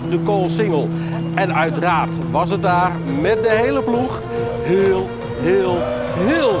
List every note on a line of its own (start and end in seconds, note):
0.00 3.21 E3
3.22 4.27 A3
4.27 5.34 A#3
5.38 6.42 B3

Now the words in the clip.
de Koolsingel. En uiteraard was het daar met de hele ploeg heel, heel, heel